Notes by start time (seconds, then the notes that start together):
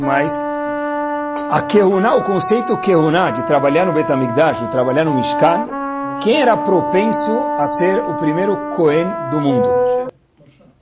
0.01 D4
1.90 F#4
3.14 E4
5.04 D4
5.69 C#4
6.30 D4
8.86 E4
9.46 B3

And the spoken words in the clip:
Mas a Kehuná, o conceito Kehuná, de trabalhar no Betamigdash, de trabalhar no Mishkan, quem era propenso a ser o primeiro Cohen do mundo?